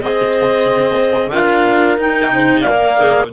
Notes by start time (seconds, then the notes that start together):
0.00 C4 G#4 C5 D#5
1.32 D4 F4 A#4 F5
1.97 D#4 G5
2.33 C5
2.61 A#4 D5 F5
2.67 A#3
2.98 G#4